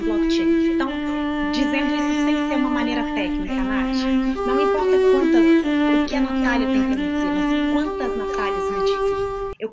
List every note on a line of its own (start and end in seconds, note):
0.00 0.86 E4
0.86 3.47 D4
3.47 4.34 C4
4.34 4.78 G4
4.78 5.20 F#4
5.20 5.63 E4
5.63 6.07 D4
6.10 6.96 C4
6.96 7.83 D4
7.84 9.53 G4